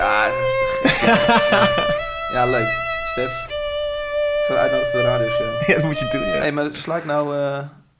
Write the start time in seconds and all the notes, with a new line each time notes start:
0.00 C5
0.99 D5
1.98 E5
3.49 D5
5.93 D#5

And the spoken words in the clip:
Ah, dat is te gek. ja. ja, leuk. Stef, ik ga je uitnodigen voor de radioshow. Ja, dat moet je doen, ja. Hé, hey, maar sla ik nou eh